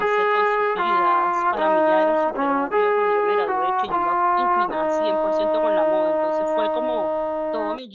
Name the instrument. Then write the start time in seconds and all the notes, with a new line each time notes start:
trombone
0.00 G#4
0.77 F4
1.56 D#4
2.35 C#4
2.71 G#4
3.47 F#4
3.91 F4
4.70 D#4